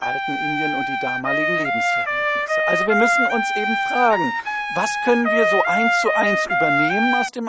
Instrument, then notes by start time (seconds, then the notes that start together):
trumpet
0.01 G5
1.24 D#5
1.65 F5
2.06 D5
2.47 D#5
2.89 F5
3.29 G5
4.10 A#5
4.44 G#5
5.24 D#5
5.64 F5
6.05 D#5
6.49 F5
6.89 G5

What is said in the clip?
alten Indien und die damaligen Lebensverhältnisse? Also wir müssen uns eben fragen, was können wir so eins zu eins übernehmen aus dem